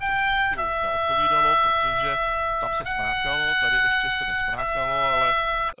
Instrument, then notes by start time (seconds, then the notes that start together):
oboe
0.00 G5
0.57 E5
2.85 F#5
4.57 E5